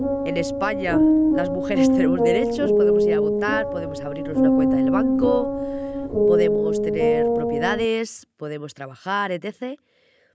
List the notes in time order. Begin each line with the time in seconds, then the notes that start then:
0.00 C#4
0.91 D#4
1.30 C#4
1.74 C4
2.17 A#3
2.62 G#3
3.47 C#4
4.34 C4
5.22 C#4
6.13 G#3
6.98 A#3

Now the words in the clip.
en España las mujeres tenemos derechos, podemos ir a votar, podemos abrirnos una cuenta del banco, podemos tener propiedades, podemos trabajar, etc